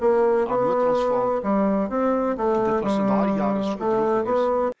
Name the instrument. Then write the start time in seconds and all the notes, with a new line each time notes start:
bassoon
0.00 A#3
0.47 B3
1.42 G3
1.89 C4
2.37 A3
2.82 G3
3.79 A3
4.24 B3